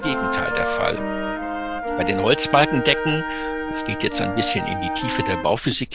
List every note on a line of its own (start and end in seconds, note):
0.00 0.47 A3
0.00 0.46 C4
0.00 0.91 F4
0.00 0.46 C5
0.47 0.90 A#3
0.47 0.94 A#3
0.47 0.92 D5
0.90 1.35 G3
0.90 1.81 D#4
0.90 1.39 A#4
0.90 1.36 D#5
1.35 1.81 G#3
1.35 1.82 C5
1.35 2.25 F5
1.82 2.28 A#3
1.82 2.30 D4
1.82 5.00 A#4
2.25 3.66 D#3
2.25 4.11 D#4
2.25 4.07 G5
3.66 4.08 D#4
4.08 4.54 A#3
4.08 4.54 D4
4.08 4.56 F5
4.54 5.45 D#4
4.54 4.99 D#4
4.54 4.97 G5
4.97 5.45 C4
4.97 5.45 C5
4.97 5.43 A5